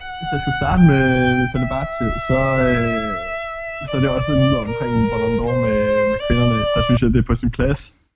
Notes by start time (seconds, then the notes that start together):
0.00 F#5
0.76 G5
1.54 E5
3.87 D5
4.66 A#4
5.47 C5
6.19 D5